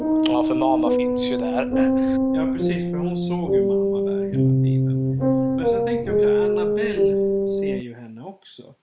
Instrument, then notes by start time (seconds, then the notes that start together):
tuba
0.00 D#4
0.83 B3
1.71 C4
2.58 F3
3.46 G3
4.32 C3
5.20 C4
5.61 A#3
6.07 G#3
6.95 G3